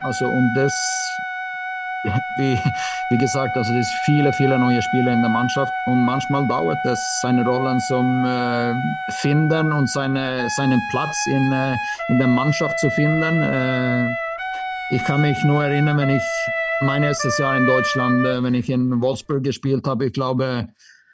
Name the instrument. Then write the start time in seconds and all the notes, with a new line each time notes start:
trumpet
0.00 F#5
10.36 G#5
11.98 E5
14.38 F#5
16.00 E5
17.18 D5